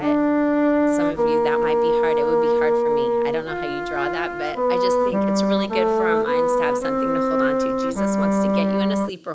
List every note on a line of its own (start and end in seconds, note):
0.00 1.13 D4
1.16 3.42 A#3
3.46 4.54 F4
4.54 5.11 B3
5.11 5.68 G3
5.69 6.24 A3
6.24 6.80 B3
6.80 7.93 C4
7.95 9.08 G3